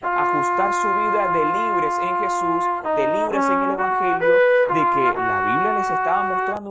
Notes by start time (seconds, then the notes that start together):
0.03 F4
2.84 D#4
3.31 C#4
3.78 F#4
4.20 B4
4.68 F4
5.15 F#4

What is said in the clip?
ajustar su vida de libres en Jesús, de libres en el Evangelio, de que la Biblia les estaba mostrando